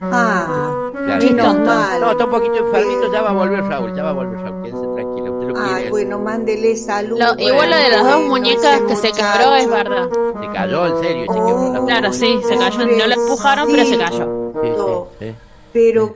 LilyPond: \new Staff \with { instrumentName = "bassoon" } { \time 4/4 \tempo 4 = 128 fis4 b4 cis'4 d'4 | b4 ais4 b4 g4 | fis2 b,2~ | b,1 |
b2 ais4 gis4 | ais4 b8 ais8 gis8 fis8 e4 | fis4 b,4 b8 ais8 gis4 | ais8 gis8 ais4 ais,4 dis4 | }